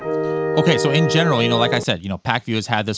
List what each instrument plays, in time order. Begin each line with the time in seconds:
0.00 tuba D#3, trombone A#3, horn G4, trumpet D#5
1.39 tuba F3, horn G#4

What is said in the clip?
Okay, so in general, you know, like I said, you know, Pacvue has had this